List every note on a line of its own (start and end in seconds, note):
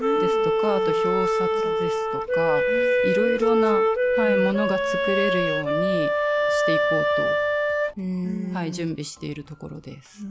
0.00 2.26 A4
2.27 3.40 B4
3.40 3.96 A4
3.96 4.52 B4
4.53 5.64 C#5
5.64 7.90 D5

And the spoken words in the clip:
ですとか、あと表札ですとか、いろいろなはい、ものが作れるようにしていこうと、うんはい、準備しているところです。